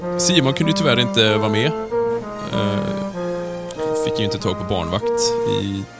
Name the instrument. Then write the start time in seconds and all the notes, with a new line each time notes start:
bassoon
0.00 F3
0.60 G3
1.24 A3
1.89 A#3
2.20 G#3
2.50 G3
3.12 F3
3.75 D#3
4.38 G#3
5.00 A#3